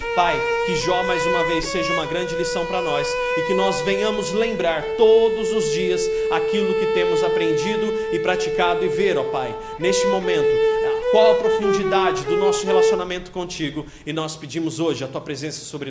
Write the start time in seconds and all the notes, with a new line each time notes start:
0.00 A#4
0.80 B4
1.64 C#5
2.02 B4
4.80 A4
9.80 B4
10.22 A4
11.02 B4
11.43 A4
11.62 G4
11.83 F#4
12.25 G#4
12.64 A4